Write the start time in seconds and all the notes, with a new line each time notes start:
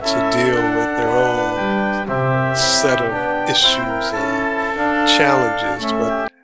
0.00 C#4 E4 A4 E5
0.52 D4 F#5
1.05 B3 B4
1.54 G3 G5
2.05 C3 C4 G4 E5
2.56 C4 E4
3.09 B3 D4 G5
3.61 C4 E4 C5
3.87 A#4
4.12 C#4 A4 A5
4.75 D4 F5
5.77 A3 C#4 E5
6.08 G4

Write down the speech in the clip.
to deal with their own set of issues and challenges, but